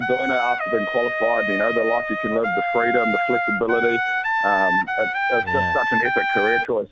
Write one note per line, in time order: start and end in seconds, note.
0.00 0.59 F#5
0.59 2.41 D#5
2.42 3.64 F5
3.67 4.23 F#5
4.23 4.84 A5
4.86 5.14 F#5
5.14 5.44 G5
5.46 6.04 A5
6.04 6.65 G5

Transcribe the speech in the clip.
doing it, after being qualified, you know, the life you can live, the freedom, the flexibility. Um, it's it's Yeah. just such an epic career choice.